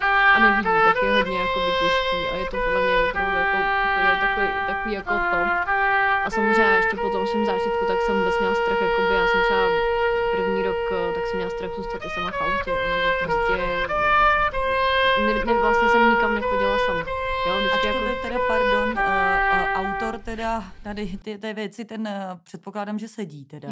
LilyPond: \new Staff \with { instrumentName = "oboe" } { \time 4/4 \tempo 4 = 95 g'4 a'8 b'8 c''2 | b'4 g'2. | f'4 g'4 a'4 ais'4~ | ais'1~ |
ais'2. dis''8 cis''8 | c''4 ais'8 c''8 d''4 c''4~ | c''8 ais'4. b'4 c''4~ | c''4 b'4 g'2 | }